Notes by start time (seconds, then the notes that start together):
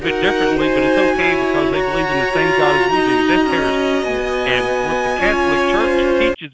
0.00 D#4 F#4 A#4 F#5
0.56 C5 G#5
1.16 E4 C#5
1.73 F#4 A#5
2.33 F4
2.90 D#4 D#5
3.46 C#4
4.03 B3 G#5
5.19 C#4 F4 C#5
5.78 C5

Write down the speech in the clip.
bit differently, but it's okay because they believe in the same God as we do. That's heresy. Yeah. And what the Catholic Church teaches